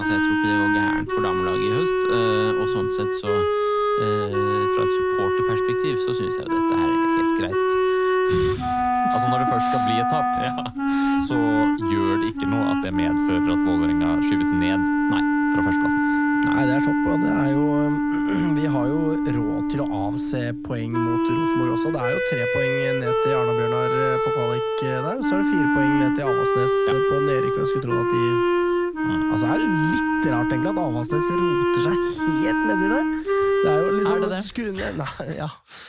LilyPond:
\new Staff \with { instrumentName = "clarinet" } { \time 4/4 \tempo 4 = 56 dis'4 fis'2 gis'4 | fis'2 e'4 fis'4 | b2 cis'8 d'8 e'8 cis'8 | d'1~ |
d'2.~ d'8 e'8~ | e'8 b'4 a'2 d'8~ | d'8 g'4. f'4 dis'4~ | dis'4 f'4 dis'4 g'4 | }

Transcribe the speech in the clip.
altså Jeg tror ikke det går gærent for damelaget i høst. eh, og sånn sett så eh, Fra et supporterperspektiv så syns jeg jo dette er helt greit. Altså Når det først skal bli et tap, Ja. så gjør det ikke noe at det medfører at Vålerenga skyves ned Nei. Fra førsteplassen. Nei, det er topp. og det er jo, Vi har jo råd til å avse poeng mot Rosenborg også. Det er jo tre poeng ned til Arna-Bjørnar eh, på kvalik eh, der, og så er det fire poeng ned til Avaldsnes Ja. eh, på nedrykk. Jeg skulle trodd at de Mm. Altså, Det er litt rart egentlig at Avaldsnes roter seg helt nedi der. Det er jo liksom Er det det? skru ned- Nei, ja.